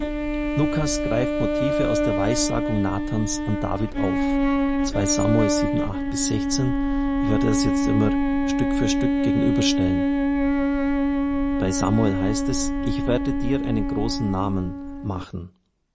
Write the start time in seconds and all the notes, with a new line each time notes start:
0.00 D4
3.93 C#4
4.92 D4
5.91 C#4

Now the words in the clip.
Lukas greift Motive aus der Weissagung Nathans an David auf. 2 Samuel 7, 8 bis 16. Ich werde das jetzt immer Stück für Stück gegenüberstellen. Bei Samuel heißt es, ich werde dir einen großen Namen machen.